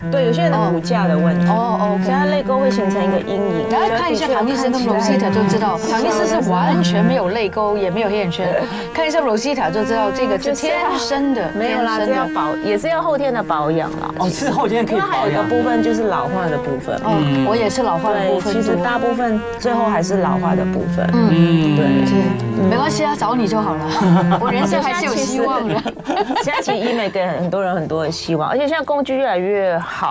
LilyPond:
\new Staff \with { instrumentName = "cello" } { \time 4/4 \tempo 4 = 75 e4 f4 fis4 g4 | a4 ais4 g4 a4 | f4 ais2. | c'4 ais4 dis'2 |
dis2. dis'4 | b4 c'2 cis'8 c'8 | ais8 gis8 fis4 f4 g4 | gis4 dis4 f8 g8 gis4 | }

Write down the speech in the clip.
对，有些人的骨架的问题哦，OK，所以他泪沟会形成一个阴影。然后看一下唐医生跟 Rosita 就知道， 唐医师是完全没有泪沟，也没有黑眼圈。看一下 Rosita 就知道这个是 天生的，没有啦，这要保也是要后天的保养啦。哦，是后天可以保养。还有一个部分就是老化的部分。嗯，我也是老化的部分。其实大部分最后还是老化的部分。嗯，对，没关系啊，找你就好了。我人生还是有希望的。现在其实医美给很多人很多的希望，而且现在工具越来越好，